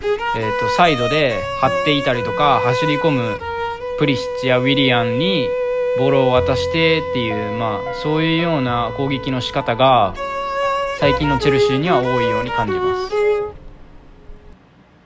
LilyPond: \new Staff \with { instrumentName = "violin" } { \time 4/4 \tempo 4 = 142 gis'8 ais'8 b'4 dis''4 cis''4~ | cis''4 b'2. | ais'4 b'2.~ | b'1~ |
b'1~ | b'1 | cis''2 b'8 ais'8 gis'4 | fis'8 b'4 ais'8 fis'4 gis'4 | }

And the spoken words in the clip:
えーと、サイドで張っていたりとか走り込むプリシッチやウィリアンにボールを渡してっていう、まあ、そういうような攻撃の仕方が最近のチェルシーには多いように感じます。